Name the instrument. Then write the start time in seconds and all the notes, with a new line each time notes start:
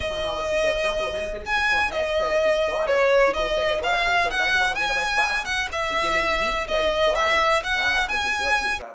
violin
0.00 D#5
1.45 G#5
1.91 D#5
2.86 C#5
3.33 D#5
3.83 F5
4.30 F#5
4.74 G#5
5.44 F#5
5.71 E5
6.68 D#5
7.15 E5
7.63 F#5
8.08 G#5